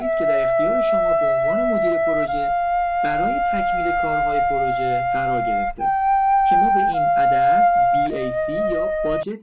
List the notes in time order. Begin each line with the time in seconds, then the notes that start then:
0.00 E5
2.27 F5
5.78 G5
6.93 F5
8.08 D#5